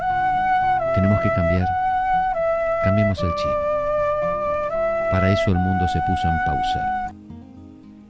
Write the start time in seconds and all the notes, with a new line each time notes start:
0.00 F#5
0.79 E5
1.59 F#5
2.34 E5
3.16 D5
4.69 E5
5.52 F#5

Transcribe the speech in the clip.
Tenemos que cambiar. Cambiemos el chip. Para eso el mundo se puso en pausa.